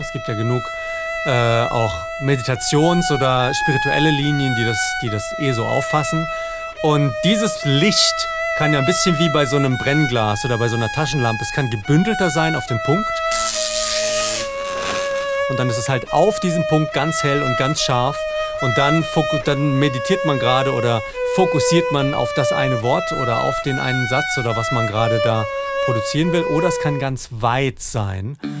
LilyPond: \new Staff \with { instrumentName = "violin" } { \time 4/4 \tempo 4 = 71 e''2. fis''4 | gis''4 fis''4 e''2 | dis''4 e''2~ e''8 fis''8 | gis''2 fis''4 e''4 |
dis''4 cis''2 dis''4 | e''4 dis''4 e''8 dis''8 cis''4~ | cis''4 b'4 d''4 e''4 | fis''4 e''8 d''8 cis''4 b'4 | }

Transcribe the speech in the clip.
Es gibt ja genug äh, auch Meditations- oder spirituelle Linien, die das, die das eh so auffassen. Und dieses Licht kann ja ein bisschen wie bei so einem Brennglas oder bei so einer Taschenlampe, es kann gebündelter sein auf den Punkt und dann ist es halt auf diesem Punkt ganz hell und ganz scharf und dann, dann meditiert man gerade oder fokussiert man auf das eine Wort oder auf den einen Satz oder was man gerade da produzieren will oder es kann ganz weit sein